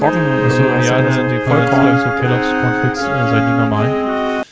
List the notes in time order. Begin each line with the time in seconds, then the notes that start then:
0.00 G#3 D#4 G#4 C5
1.46 C#4 F5
2.22 C4 D#4 F#5
2.95 C#4 F5
3.71 G#3 C4 D#5
4.07 F#4